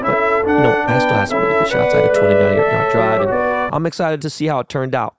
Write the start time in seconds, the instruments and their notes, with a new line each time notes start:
0.00 tuba C#4, trombone E4, horn A4, trumpet E5
0.44 trombone D4, tuba D4, trumpet F#5
0.85 tuba B3, horn B4, trumpet G5
1.29 tuba C#4, trombone E4, horn A4, trumpet E5
1.70 tuba B3, trombone B4, horn D5, trumpet F#5
1.91 tuba A3
2.10 tuba G#3, trumpet E5
2.53 tuba A3, trombone A4
2.76 horn C#5
2.97 tuba F#3
3.17 trombone G4
3.27 tuba B3, trombone F#4, trumpet D5
3.40 horn B4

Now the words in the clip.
But, you know, I still had some really good shots. I had a 29 yard drive and I'm excited to see how it turned out.